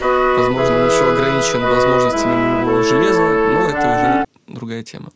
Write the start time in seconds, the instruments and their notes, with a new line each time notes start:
0.00 bassoon B3, clarinet F#4, oboe B4, flute D#5
0.54 bassoon E3, clarinet G#4, flute E5
1.59 bassoon B3, clarinet F#4, flute D#5
2.09 bassoon G#3, clarinet E4, flute E5
2.64 bassoon A3, oboe A4, flute C#5
3.69 bassoon D3, clarinet D4, flute F#5
3.99 clarinet C#4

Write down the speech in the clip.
Возможно, он еще ограничен возможностями моего железа, но это уже другая тема.